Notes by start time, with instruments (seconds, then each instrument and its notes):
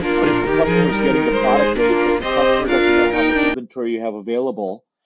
0.00 cello A#3, viola D4, violin F4 A#4
0.22 cello A#2
0.44 cello D#3, viola D#4, violin G4
0.65 cello F3, violin G#4
0.89 cello G3, violin A#4
1.11 cello D#3
1.31 cello G#3, violin C5
1.55 violin G#4
1.75 cello A#3, viola D4, violin F4 A#4
2.20 cello C4, viola G4, violin C5 D#5
2.65 cello D4, viola F4, violin A#4 F5
3.12 cello D#4, viola D#4, violin G5
3.33 viola D4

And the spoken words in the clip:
but if the customer is getting the product late, if the customer doesn't know how much inventory you have available,